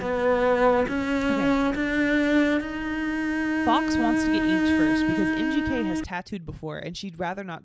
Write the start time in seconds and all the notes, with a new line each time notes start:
0.00 B3
0.88 C#4
1.75 D4
2.60 D#4